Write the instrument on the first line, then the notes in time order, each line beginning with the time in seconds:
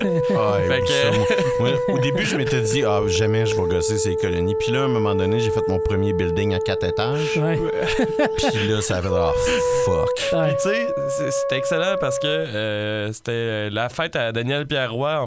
horn
0.00 B4
2.27 A4
9.06 B4
10.19 C#5